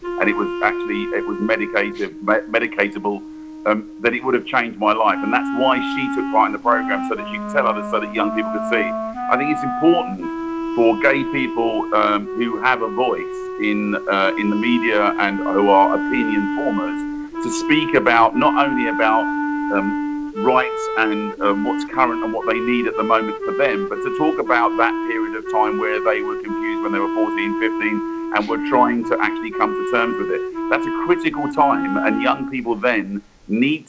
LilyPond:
\new Staff \with { instrumentName = "clarinet" } { \time 4/4 \tempo 4 = 59 f'2 dis'2~ | dis'4 cis'4. c'8 gis4 | a4 b4 e'2 | fis'2 e'4 d'4~ |
d'4 e'4 d'2 | a'4 d'8 e'8 fis'8 a'8 g'8 fis'8 | e'4 fis'4 e'2 | d'8 e'8 fis'4 e'8. d'16 cis'4 | }